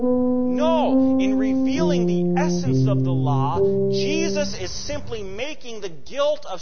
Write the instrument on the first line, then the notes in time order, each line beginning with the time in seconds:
tuba
0.00 B3
0.87 C4
1.76 F3
2.64 C3
3.54 G3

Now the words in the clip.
No, in revealing the essence of the law, Jesus is simply making the guilt of